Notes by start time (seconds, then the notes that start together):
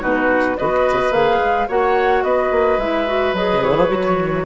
0.00 B2 D#4 F#4 B4
0.57 B3 F#4 B4 D#5
1.10 A#3 G#4 F5
1.38 G#3
1.67 A#3 F#4 C#5 F#5
2.23 B3 B4 D#5
2.51 A#3
2.77 G#3 E4 E5
3.06 F#4
3.33 F#3 G#4 D#5
3.62 E3 C#5
3.90 F#3 F#4